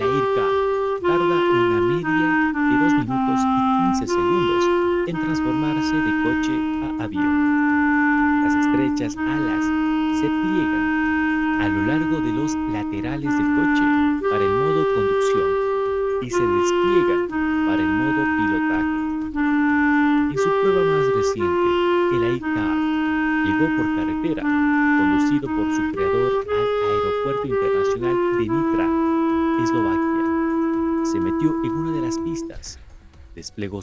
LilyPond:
\new Staff \with { instrumentName = "clarinet" } { \time 4/4 \tempo 4 = 59 g'4 f'4 dis'8 d'8 c'4 | f'4 dis'2 d'4~ | d'4 dis'2.~ | dis'4 d'4 g'2 |
f'4 dis'2 d'4 | g'4 f'4 dis'2 | d'4 dis'8 g'8 gis'4 g'8 f'8 | e'1 | }